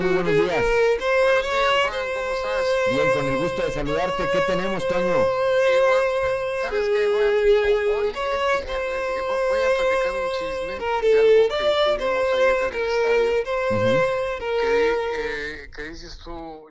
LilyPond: \new Staff \with { instrumentName = "violin" } { \time 4/4 \tempo 4 = 125 fis'8 gis'8 ais'4 c''4 cis''4 | c''1 | cis''2 c''2~ | c''2 gis'2~ |
gis'4 cis''4 c''2~ | c''2~ c''8 ais'8 a'4 | d''4 c''4. ais'4. | c''2 ais'2 | }